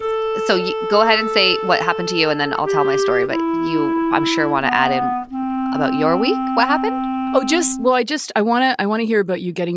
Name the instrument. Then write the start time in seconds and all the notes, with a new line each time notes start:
clarinet
0.00 A4
2.63 G4
3.29 E4
4.59 B3
5.30 C4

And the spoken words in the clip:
So you, go ahead and say what happened to you and then I'll tell my story. But you I'm sure want to add in about your week. What happened? Oh, just well, I just I want to I want to hear about you getting